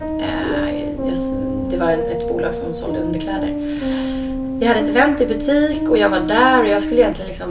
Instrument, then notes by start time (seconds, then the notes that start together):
tuba
0.00 D#4
0.49 D4
0.97 C4
1.90 A#3
2.87 D#4
3.35 D4
3.79 C4
4.76 D4
5.72 D#4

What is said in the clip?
Uh, det var ett bolag som sålde underkläder. Vi hade ett event i butik och jag var där och jag skulle egentligen liksom